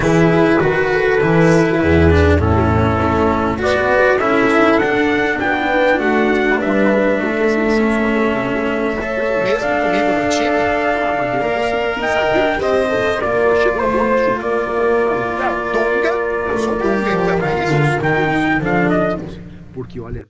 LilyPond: <<
  \new Staff \with { instrumentName = "trumpet" } { \time 4/4 \tempo 4 = 100 b'1 | a'2 d''4 e''4 | fis''4 g''4 fis''4 e''4~ | e''1 |
f''1 | g''4 dis''4 d''4 c''4 | d''1~ | d''4 f''4 g''4 f''8 dis''8 | }
  \new Staff \with { instrumentName = "horn" } { \time 4/4 gis'4 fis'8 a'4. gis'4 | e'2 b'4 a'4~ | a'4 b'4 fis'4 b'4 | a'2. cis''4 |
d''1 | dis''4 g'8 a'8 ais'4 c''4 | ais'1~ | ais'2. a'4 | }
  \new Staff \with { instrumentName = "cello" } { \time 4/4 e'4 fis'4 e'4. d'8 | cis'2 fis'4 e'4 | d'1~ | d'4 cis'2 a'4~ |
a'2. ais'4~ | ais'4 c''4 f'2~ | f'1 | g'4 f'4 dis'4 d'4 | }
  \new Staff \with { instrumentName = "double bass" } { \time 4/4 e4 dis4 e4 e,4 | a,4 a4 b4 cis'4 | d'4 b4 a4 g4 | a1 |
d'2. ais4 | dis'8 d'8 c'4 ais4 a4 | ais2.~ ais8 a8 | g8 f8 dis8 d8 dis4 f4 | }
>>